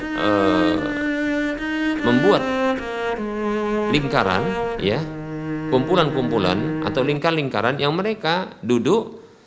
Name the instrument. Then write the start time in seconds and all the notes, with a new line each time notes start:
cello
0.00 D#4
0.77 D4
1.58 D#4
1.99 D4
2.37 C4
2.79 A#3
3.17 G#3
3.98 A#3
4.81 D#3